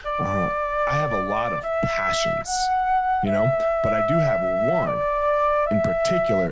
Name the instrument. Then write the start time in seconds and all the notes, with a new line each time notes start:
flute
0.04 D5
1.62 E5
2.44 F#5
3.25 E5
4.86 D5
5.66 E5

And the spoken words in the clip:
uh, i have a lot of passions you know but i do have one in particular